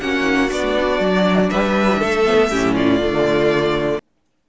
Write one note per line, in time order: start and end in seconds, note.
0.00 0.51 A#3
0.00 0.48 C#4
0.00 1.50 F#4
0.00 0.50 F#5
0.48 0.99 B3
0.48 2.23 D4
0.48 1.49 D5
0.99 1.49 F#3
1.49 2.01 G3
1.49 1.99 B4
1.49 2.74 E5
1.99 2.51 A3
1.99 2.49 A4
2.25 2.50 B3
2.50 3.01 A2
2.50 2.99 C#4
2.50 2.74 G4
2.74 3.99 F4
2.74 3.99 D5
2.99 3.99 D3
2.99 3.99 A3